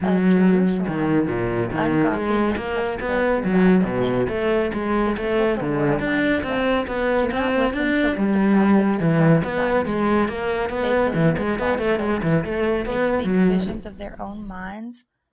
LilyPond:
\new Staff \with { instrumentName = "cello" } { \time 4/4 \tempo 4 = 140 fis2 dis4 ais,4 | dis4 gis4 ais4 b4 | fis4 b,4 a4 gis4 | a4 d4 d'4 c'4 |
b4 c'4 d'4 g4~ | g4 e4 b4 gis4 | ais4 b4 e8 gis8 b8 a8 | gis8 e8 a4 b4 fis4 | }